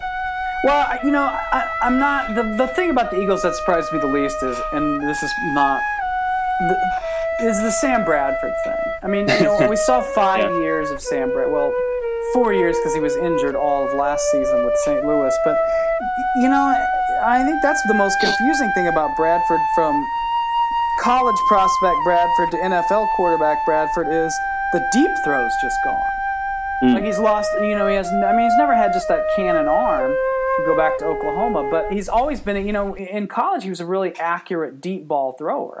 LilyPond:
\new Staff \with { instrumentName = "flute" } { \time 4/4 \tempo 4 = 60 fis''4 e''2 dis''4~ | dis''4 gis''4 fis''4 e''4~ | e''4 dis''4 cis''4 b'4 | ais'4 b'8 cis''8 d''4 e''4 |
fis''4. g''4. a''4 | ais''4 c'''4 ais''8 a''4. | g''2. dis''4 | f''4 dis''4 c''4 gis'4 | }